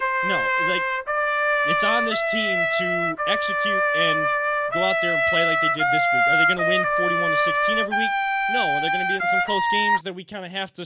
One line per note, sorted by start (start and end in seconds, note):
0.00 1.05 C5
1.06 2.10 D5
2.10 3.15 E5
3.17 4.71 D5
4.71 5.76 E5
5.78 6.57 F5
6.58 6.83 D#5
6.83 7.89 D5
7.90 9.19 G5
9.19 9.46 F5
9.47 10.00 A#5